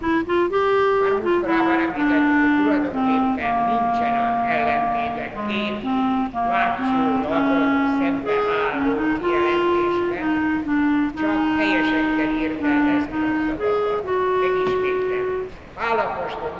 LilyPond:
\new Staff \with { instrumentName = "clarinet" } { \time 4/4 \tempo 4 = 124 e'8 f'8 g'4. f'8 e'4 | d'2 c'4 ais4~ | ais2. gis4 | c'4 ais4 c'4 cis'4~ |
cis'4 gis'4 cis'8 dis'8 f'4~ | f'4 dis'4 d'4 dis'4~ | dis'2 d'4 dis'4 | gis'4 fis'2. | }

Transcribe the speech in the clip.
Már múltkorában említettük, hogy tulajdonképpen nincsen ellentétek két látszólag szembeálló kijelentésben, csak helyesen kell értelmezni a szavakat. Megismétlem. Pálapostól